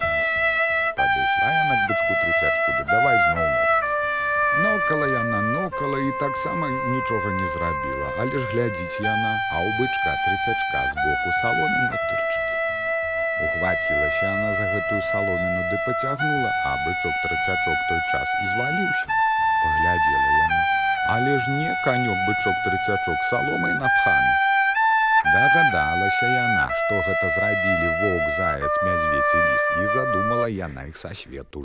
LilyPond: \new Staff \with { instrumentName = "trumpet" } { \time 4/4 \tempo 4 = 63 e''4 g''4 e''4 f''8 e''8 | d''2 c''2~ | c''4. g''2 fis''8~ | fis''8 e''2.~ e''8~ |
e''4 fis''2. | a''4. g''8 fis''2~ | fis''4 g''4 a''8 g''8 fis''4 | e''2 d''2 | }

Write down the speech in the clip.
Падышла яна к бычку трыцячку ды давай зноў нокаць. Нокала яна нокала і таксама нічога не зрабіла, але ж глядзіць яна, а ў бычка трыцячка з боку саломіна тырчыць. Ухвацілася яна за гэтую саломіну ды пацягнула, а бычок трыцячок той час і зваліўся. Паглядзела яна, але ж не канёк бычок трыцячок саломай напханы. Дагадалася яна, што гэта зрабілі воўк заяц мядзвеці ліс і задумала яна іх са свету